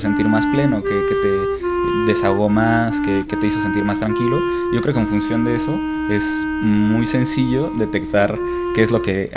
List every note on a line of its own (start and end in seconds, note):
0.00 0.81 D4
0.81 1.59 G4
1.59 2.40 F4
2.43 2.84 D#4
2.84 3.24 D4
3.25 4.05 D#4
4.05 4.86 F4
4.88 8.32 D#4
8.32 9.11 F4